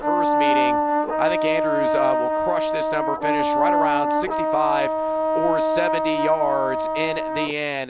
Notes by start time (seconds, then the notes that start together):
0.00 D4
1.09 D#4
3.19 D4
4.28 D#4